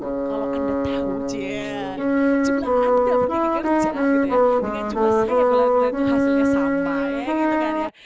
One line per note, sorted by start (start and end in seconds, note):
0.00 1.96 C#3
1.96 2.62 C#4
2.64 3.28 B3
3.28 3.61 E4
3.62 3.94 D#4
3.94 4.26 C#4
4.29 4.61 B3
4.61 4.94 G#3
4.94 5.27 A3
5.27 5.91 B3
5.91 7.23 C#4
7.26 7.89 D#4